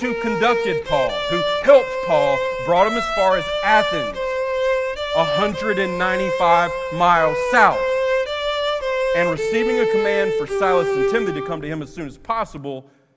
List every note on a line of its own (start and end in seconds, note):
0.00 0.83 A#4
0.85 1.09 C5
1.09 1.64 D5
1.65 2.75 C5
2.76 3.30 E5
3.30 4.13 D5
4.14 4.96 C5
4.96 5.51 D5
5.52 7.15 C5
7.15 7.70 B4
7.71 8.26 C5
8.26 8.80 D5
8.80 9.35 C5
9.37 10.47 A4
10.48 11.58 G4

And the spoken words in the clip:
who conducted Paul, who helped Paul, brought him as far as Athens 195 miles south. And receiving a command for Silas and Timothy to come to him as soon as possible,